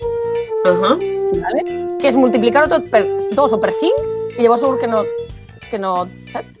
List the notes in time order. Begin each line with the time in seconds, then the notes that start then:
0.00 A#4
0.48 A4
0.97 G4
1.47 F4
2.91 G4
3.38 A4
4.35 A#4